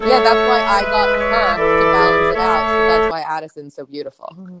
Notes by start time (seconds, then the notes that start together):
0.00 A3 A4 C#5 E5
0.75 G#3 B4
1.19 C#5
1.56 E3 A4 D5
1.94 G#4
2.33 A3 A4 C#5